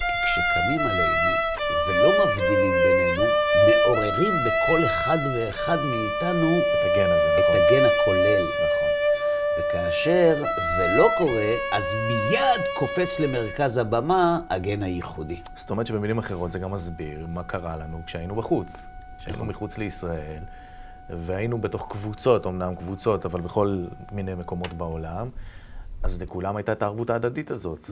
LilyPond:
\new Staff \with { instrumentName = "violin" } { \time 4/4 \tempo 4 = 76 f''4 e''4 d''4 c''4 | d''4 e''2 d''4~ | d''1~ | d''4~ d''16 e''4 cis''4.~ cis''16~ |
cis''4~ cis''16 fis''2~ fis''8.~ | fis''1~ | fis''1~ | fis''1 | }